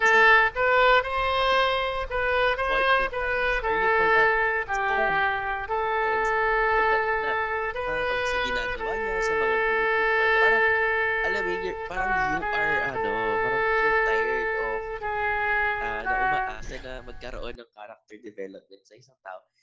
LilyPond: \new Staff \with { instrumentName = "oboe" } { \time 4/4 \tempo 4 = 116 a'4 b'4 c''2 | b'4 c''4 b'4 a'4~ | a'4 g'2 a'4~ | a'2. b'4~ |
b'4 a'2.~ | a'2. fis'4 | gis'4 a'2.~ | a'4 gis'2 fis'4 | }